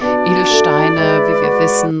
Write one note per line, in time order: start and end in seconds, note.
0.00 0.48 B3
0.00 0.95 D4
0.00 0.95 F#4
0.00 1.90 D5
0.49 0.96 A3
0.95 1.91 G#3
0.95 1.41 E4
0.95 1.90 B4
1.41 1.89 F#4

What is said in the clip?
Edelsteine, wie wir wissen.